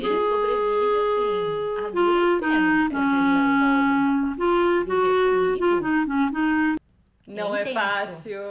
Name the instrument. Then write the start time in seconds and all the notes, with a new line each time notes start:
clarinet
0.02 G#4
1.93 F4
2.40 D#4
2.90 C#4
4.37 F4
4.86 F#4
5.58 F4
5.81 D#4
6.06 C#4
6.31 D#4